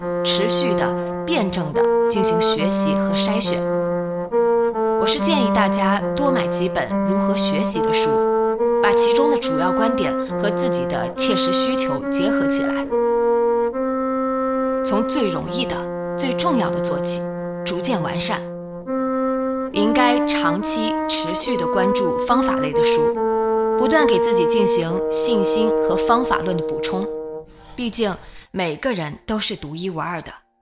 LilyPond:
\new Staff \with { instrumentName = "bassoon" } { \time 4/4 \tempo 4 = 70 f2 ais8 a8 g4 | f4 ais8 a8 g4 f4 | g4 a4 ais4 c'4 | f4 c'4 cis'4 ais4 |
c'2 f2~ | f2 c'4 d'4 | dis'4 b4 c'8 ais8 a4 | ais4 dis2. | }